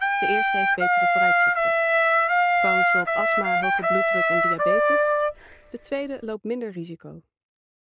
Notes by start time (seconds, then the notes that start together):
0.00 G5
0.79 F5
1.55 E5
2.29 F5
3.06 E5
3.43 F5
3.62 G5
3.82 E5
4.58 D5